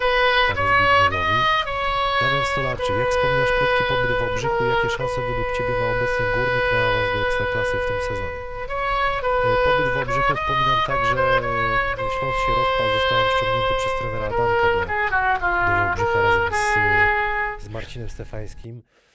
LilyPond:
\new Staff \with { instrumentName = "oboe" } { \time 4/4 \tempo 4 = 109 b'4 cis''4 dis''4 cis''4~ | cis''4 b'2. | ais'4 b'2.~ | b'2.~ b'8. cis''16~ |
cis''8. b'4. cis''8 dis''4 cis''16~ | cis''16 c''8 cis''4 c''2~ c''16~ | c''2 ais'4 gis'8 fis'8 | f'4 ais'4 gis'2 | }